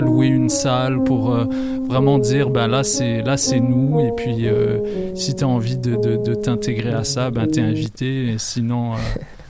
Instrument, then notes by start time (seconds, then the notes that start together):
tuba
0.00 D#4
0.47 C#4
0.96 C4
1.96 G#3
2.93 C#4
3.46 C4
3.91 A#3
4.44 G#3
4.92 F#3
5.91 G#3
6.88 C#3
7.37 D#3